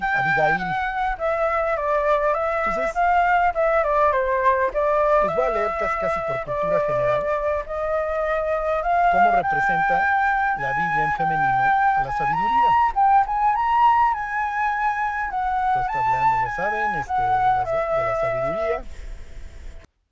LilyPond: \new Staff \with { instrumentName = "flute" } { \time 4/4 \tempo 4 = 102 g''4 fis''4 e''4 d''4 | e''4 f''4 e''8 d''8 c''4 | d''4 e''2 d''4~ | d''4 dis''2 f''4 |
g''2 gis''4 g''4~ | g''8 gis''8 ais''4 g''8 gis''8 ais''4 | gis''2 fis''4 a''4 | gis''4 fis''4 e''2 | }